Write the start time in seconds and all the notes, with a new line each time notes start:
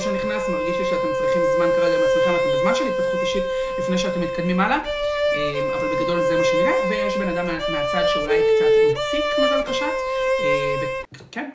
0.00 C5
4.84 D5
5.53 C5
7.58 D5
8.28 A4
8.95 D5
9.66 C5